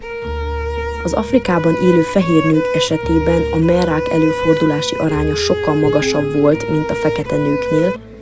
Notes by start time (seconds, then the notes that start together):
0.01 A#4
1.44 B4
2.19 C#5
2.53 B4
2.90 A#4
3.62 B4
5.06 G#4
6.52 A#4
7.25 B4